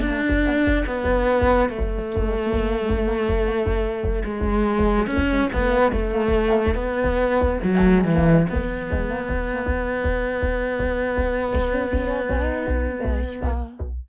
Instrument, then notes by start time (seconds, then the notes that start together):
cello
0.00 D4
0.86 B3
1.69 A3
4.24 G#3
5.06 C#4
5.53 B3
5.92 A3
6.75 B3
7.63 F#3
8.04 E3
8.49 B3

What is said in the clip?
Ich hasse das, was du aus mir gemacht hast. So distanziert und fucked up. So lange her, dass ich gelacht hab. Ich will wieder sein, wer ich war.